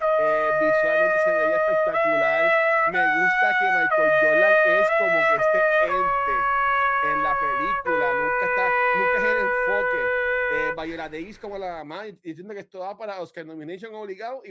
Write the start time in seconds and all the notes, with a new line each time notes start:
0.00 D#5
1.92 E5
2.92 F#5
3.90 D#5
4.88 E5
5.38 D#5
5.88 C#5
7.85 B4